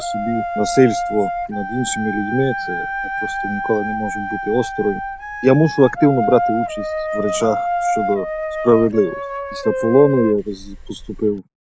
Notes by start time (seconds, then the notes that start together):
0.00 F5
1.51 G5
5.19 G#5
5.94 F5
6.68 D#5
7.41 F5
8.14 D#5
8.92 C#5
9.63 C5